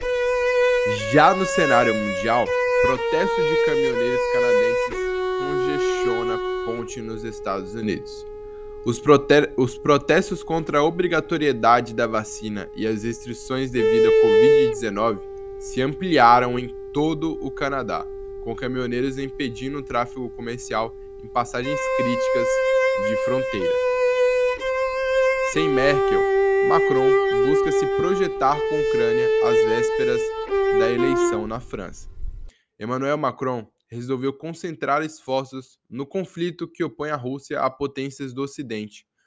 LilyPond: \new Staff \with { instrumentName = "violin" } { \time 4/4 \tempo 4 = 61 b'4 cis''4. b'8 ais'4 | b'4 fis'2 gis'4~ | gis'1~ | gis'2 a'4 g'4~ |
g'1~ | g'2 c''2 | b'4 c''4 g'2~ | g'4 a'2 g'8 f'8 | }